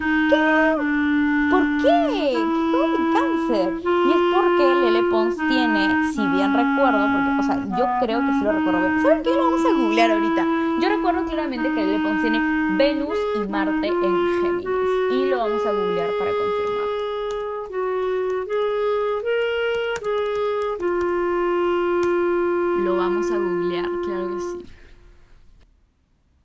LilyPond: \new Staff \with { instrumentName = "clarinet" } { \time 4/4 \tempo 4 = 78 dis'4 d'2 e'4~ | e'4 f'2 dis'4 | cis'2 b8 cis'8 dis'4 | e'2. dis'4~ |
dis'4 gis'8 dis'8 f'4 fis'4 | gis'2. fis'4 | gis'4 ais'4 gis'4 f'4~ | f'1 | }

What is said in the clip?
¿qué? ¿Por qué? ¿Qué ¿Cómo que cáncer? Y es porque Lele Pons tiene, si bien recuerdo, porque, o sea, yo creo que sí lo recuerdo bien. ¿Saben qué? Lo vamos a googlear ahorita. Yo recuerdo claramente que Lele Pons tiene Venus y Marte en Géminis. Y lo vamos a googlear para confirmar. Lo vamos a googlear, claro que sí.